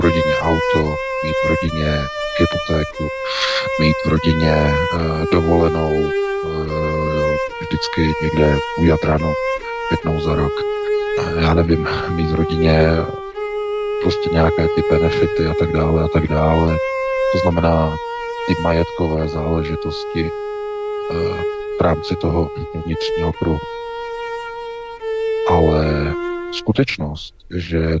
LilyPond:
\new Staff \with { instrumentName = "violin" } { \time 4/4 \tempo 4 = 72 c''8 b'8 c''4 d''4. c''8~ | c''4 b'4 g'2 | c''4 ais'2 c''8 ais'8 | gis'2 g'2 |
gis'2.~ gis'8 ais'8 | c''4 ais'2 gis'4~ | gis'2.~ gis'8 a'8 | ais'2 a'4 f'4 | }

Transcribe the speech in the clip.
rodině auto, mít v rodině hypotéku, mít v rodině e, dovolenou vždycky někde u Jadranu jednou za rok. Já nevím, mít v rodině prostě nějaké ty benefity a tak dále a tak dále. To znamená ty majetkové záležitosti eh, v rámci toho vnitřního kruhu. Ale skutečnost, že